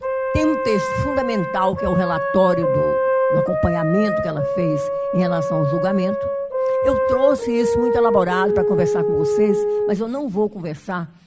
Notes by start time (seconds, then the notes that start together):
0.01 C5
1.75 C#5
2.62 C5
3.46 D#5
4.35 C#5
6.51 C5
7.38 A#4
8.27 G#4